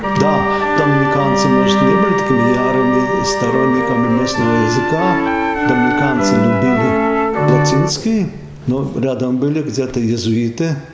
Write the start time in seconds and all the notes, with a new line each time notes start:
0.00 G3 G4 D5 A#5
0.60 D4 A5
1.18 G3 A#5
3.44 A3
3.75 A#3
4.05 C4
4.33 D4 F4 A5
4.96 C#4 E4 A4
5.25 G5
5.55 D4 F#5
6.16 G3 B4 E5
6.46 C#4
6.62 B3
6.75 A3 C#4 A4
7.32 D3 F#4 D5